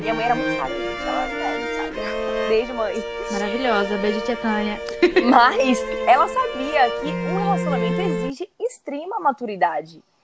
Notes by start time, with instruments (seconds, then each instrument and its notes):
0.00 cello D#3, viola D#4, violin A#4 G5
0.32 violin C5
0.64 cello A#3, viola F4, violin D5 F5
0.98 cello C4, viola D#4
1.27 cello D4, viola F4, violin A#4
1.61 cello D#4
1.92 cello A3, violin C5 D#5
2.55 cello A#3, violin A#4 D5
5.11 cello A3, violin C5
6.37 cello A#3, violin D5
6.70 violin A#4
7.04 cello F3, violin C5
7.68 violin A4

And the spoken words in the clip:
Minha mãe era muito sábia, gente. Ela ainda é muito sábia. Beijo, mãe. Maravilhosa. Beijo, tia Tânia. Mas ela sabia que um relacionamento exige extrema maturidade.